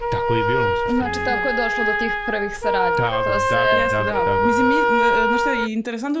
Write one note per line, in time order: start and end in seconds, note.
0.00 1.03 A#4
1.03 2.59 G#4
2.61 3.10 A#4
3.10 4.13 C5
4.13 5.68 A#4